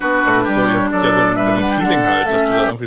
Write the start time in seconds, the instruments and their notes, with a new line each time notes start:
0.00 bassoon B3, clarinet D4, oboe F#4, flute B4
0.25 bassoon A3
0.43 bassoon G3, oboe G4
0.66 flute C#5
0.91 bassoon F#3, oboe A4, flute D5
1.35 bassoon G3, oboe B4, flute E5
1.60 flute F#5
1.71 flute G5
1.79 bassoon D3, oboe A4, flute F#5
2.24 bassoon A3, clarinet C#4, flute E5
2.50 oboe G4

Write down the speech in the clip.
also so ja, ja so ein ja so ein Feeling halt, dass du da irgendwie